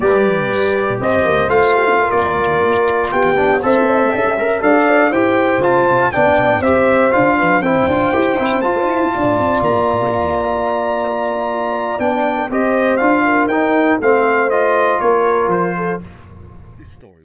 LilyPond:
<<
  \new Staff \with { instrumentName = "trumpet" } { \time 4/4 \tempo 4 = 120 d''2 dis''4 f''4~ | f''16 d''2 g''4 e''8.~ | e''4~ e''16 f''4 g''4 a''8.~ | a''16 g''4 e''4 f''4 g''8.~ |
g''4~ g''16 a''2 ais''8.~ | ais''1 | g''4 dis''4 f''4 g''4 | f''4 dis''4 cis''4 c''4 | }
  \new Staff \with { instrumentName = "horn" } { \time 4/4 b'2 c''2 | ais'2~ ais'16 g'4 c''8.~ | c''16 e''4 d''4 c''4.~ c''16~ | c''16 d''4 c''4. b'8 c''8.~ |
c''2~ c''16 d''4.~ d''16~ | d''1~ | d''4 c''4. ais'4. | c''2 ais'4. a'8 | }
  \new Staff \with { instrumentName = "trombone" } { \time 4/4 g'2. f'4~ | f'2~ f'8. d'8 a'8.~ | a'8. ais'8 a'4 g'4 f'8.~ | f'16 d'4 g'4 f'4 e'8 f'16~ |
f'16 g'8 e'8 f'2~ f'8.~ | f'1 | d'4 g'4 f'4 dis'4 | c'4 f'2. | }
  \new Staff \with { instrumentName = "tuba" } { \time 4/4 g2 c'8 ais8 a4~ | a16 ais2 b4 c'8.~ | c'16 cis'4 d'4 e'4 f'8.~ | f'16 b4 c'4 d'4 c'8 d'16~ |
d'16 e'8 c'8 f'8 e'8 d'8 c'8 ais8.~ | ais1 | b4 c'4 d'4 dis'4 | a2 ais4 f4 | }
>>